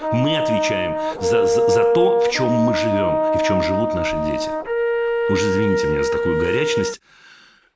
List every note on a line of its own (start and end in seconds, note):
0.00 1.15 D#4
1.19 2.34 A#3
2.34 4.65 D#4
4.66 6.94 A#4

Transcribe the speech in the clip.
Мы отвечаем за, за, за то, в чем мы живем и в чем живут наши дети. Уж извините меня за такую горячность.